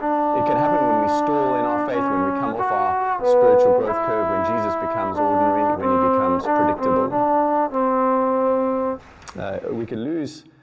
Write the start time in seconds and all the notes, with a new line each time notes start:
0.00 D4
1.90 C#4
2.58 F#4
3.19 B3
3.86 E4
5.14 D4
5.79 C4
6.44 D4
6.77 C4
7.10 D4
7.70 C4